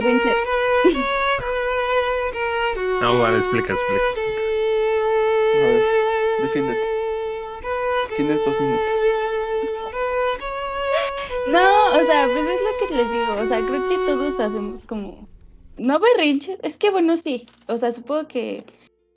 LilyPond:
\new Staff \with { instrumentName = "violin" } { \time 4/4 \tempo 4 = 130 ais'4 b'4 cis''4 b'4~ | b'4 ais'4 fis'2 | b'4 a'2.~ | a'1~ |
a'8 b'4 a'2~ a'8~ | a'4. b'4 cis''4.~ | cis''8 b'2.~ b'8 | ais'4 fis'2. | }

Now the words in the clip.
berrinche. No, bueno, explica, explica, explica. A ver, defiéndete. Tienes dos minutos. No, o sea, pues es lo que les digo, o sea, creo que todos hacemos como, no berrinches, es que bueno, sí, o sea, supongo que